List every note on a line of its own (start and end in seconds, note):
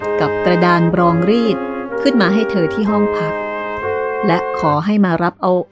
0.00 0.92 G#3
0.00 0.94 D#4
0.00 0.93 G#4
0.00 0.93 C5
0.93 2.84 C#4
0.93 1.42 C#4
0.93 1.88 F4
0.93 1.89 G#4
1.42 1.88 C4
1.88 2.83 A#3
1.88 2.85 G4
1.88 2.85 A#4
2.85 3.81 G#3
2.85 3.82 D#4
2.85 3.79 G#4
2.85 4.75 C5
3.79 4.75 A3
3.79 4.75 F#4
3.79 4.75 C5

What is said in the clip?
กับกระดานรองรีดขึ้นมาให้เธอที่ห้องพักและขอให้มารับเอา